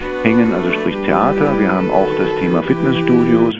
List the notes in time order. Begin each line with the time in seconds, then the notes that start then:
0.00 B3 D4 F#4 B4
0.46 A3
0.90 G3 G4
1.34 E4
1.77 D#3 F#4 A4
2.63 E3 E4 G4